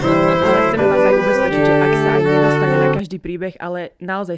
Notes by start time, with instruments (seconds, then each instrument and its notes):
0.00 tuba E3, horn G3, trumpet E4, violin C5
0.40 tuba F#3, horn A3
0.73 tuba G3, horn B3, trumpet D4, violin B4
1.11 trumpet G4
1.33 horn C4
1.49 tuba D3, horn D4, violin A4
1.87 horn A3
2.23 horn D4, trumpet F#4
2.62 horn C4